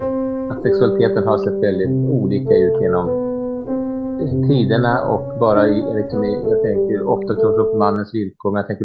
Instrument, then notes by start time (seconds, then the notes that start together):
tuba
0.00 C4
0.63 G3
1.83 C3
2.45 A3
3.04 B3
3.67 C4
4.29 C3
4.89 C#4
5.52 D4
5.80 C#4
6.12 B3
6.43 A3
6.72 G3
7.35 A3